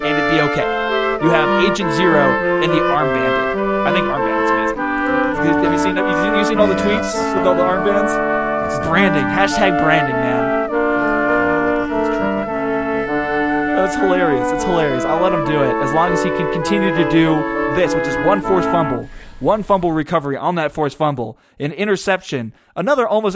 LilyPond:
<<
  \new Staff \with { instrumentName = "flute" } { \time 4/4 \tempo 4 = 101 f''4. e''8 d''4 c''4~ | c''8 d''8 e''4 d''4 c''4 | b'4 a'4 d''4 e''4~ | e''4 d''2. |
f''4 e''4 d''2 | e''2 fis''2~ | fis''4 e''8 d''8 cis''4 b'4~ | b'4 cis''4 b'4 a'4 | }
  \new Staff \with { instrumentName = "oboe" } { \time 4/4 d''4 c''4 ais'4 a'4~ | a'8 b'8 c''4 b'4 a'4 | g'4 fis'8 e'8 fis'4 b'4 | a'8 e'8 fis'2 g'4 |
a'4. g'8 f'2 | ais'4 a'2. | b'2 a'2 | gis'4 a'4 gis'4 e'4 | }
  \new Staff \with { instrumentName = "clarinet" } { \time 4/4 a'4. g'8 f'4 e'4 | f'4 g'4. f'8 e'4 | d'1 | cis'4 a2 d'4~ |
d'4 cis'4 d'2~ | d'4 cis'4 d'2~ | d'4 e'2 fis'4 | e'2 d'16 cis'16 d'8 cis'4 | }
  \new Staff \with { instrumentName = "bassoon" } { \time 4/4 d'4 a4 ais8 g8 a8 g8 | f4 c4 g4 a4 | b8 c'8 d'4 b8 a8 g4 | a4 d2 g4 |
d'4 a4 ais8 a8 ais4 | a8 g8 a4 d4 d'8 cis'8 | b8 a8 gis4 a4 d4 | e8 d8 cis8 d8 e4 a,4 | }
>>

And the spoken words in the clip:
and it be okay. You have Agent Zero and the Arm Bandit. I think Arm Bandit's amazing. What the Arm have you seen you, you seen all the Yeah, tweets s- I saw with all the yeah. armbands? Seen Branding, that this morning. hashtag branding, man. Yeah, I don't know what the, he's tripping with all them bands on his arm. Oh, it's hilarious. It's hilarious. I'll let him do it as long as he can continue to do this, which is one forced fumble, one fumble recovery on that forced fumble, an interception, another almost